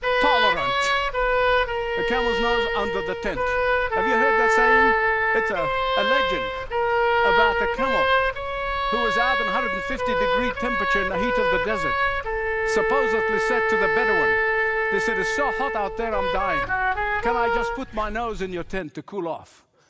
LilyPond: \new Staff \with { instrumentName = "oboe" } { \time 4/4 \tempo 4 = 108 b'4 cis''4 b'4 ais'4~ | ais'2 b'4 a'4~ | a'2 c''2 | ais'2 c''4 cis''4~ |
cis''2 b'4 cis''4 | b'4 cis''4 a'2~ | a'1~ | a'4 b'8 cis''8 fis'8 gis'8 ais'4 | }